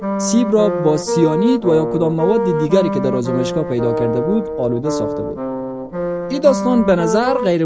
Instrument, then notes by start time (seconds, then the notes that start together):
bassoon
0.00 G3
0.55 F3
1.05 A#3
1.61 A#2
2.17 A#3
2.68 G3
3.23 F3
3.75 D#3
4.82 D3
5.34 C3
5.91 F3
6.43 G3
6.96 A3
7.20 B3